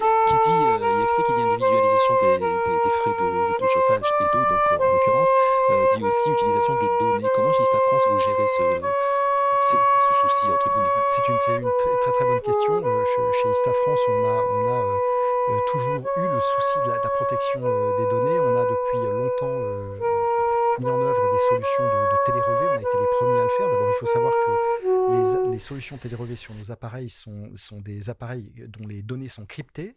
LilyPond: \new Staff \with { instrumentName = "saxophone" } { \time 4/4 \tempo 4 = 75 a'4 ais'4 c''4 ais'4~ | ais'8 c''8 d''4 c''4. ais'8~ | ais'4 c''2 cis''4~ | cis''2~ cis''8 b'4 gis'8 |
b'1 | cis''2 b'2~ | b'4 ais'4 b'4 cis''4~ | cis''8 b'4. ais'4 fis'4 | }